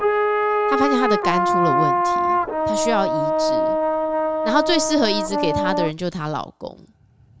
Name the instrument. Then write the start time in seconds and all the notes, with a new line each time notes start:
trombone
0.00 G#4
1.22 F4
2.48 D#4
5.29 D4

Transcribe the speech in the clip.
她发现她的肝出了问题，她需要移植。然后最适合移植给她的人就是她老公，